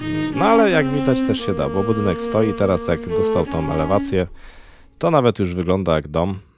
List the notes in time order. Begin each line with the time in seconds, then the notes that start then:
0.00 D#4
0.33 C#4
0.69 C4
1.39 A#3
3.09 A3
3.46 C#4